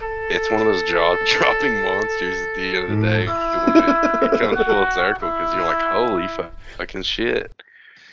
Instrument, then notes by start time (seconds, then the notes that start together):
oboe
0.00 A4
3.25 E4
4.53 F#4
5.20 E4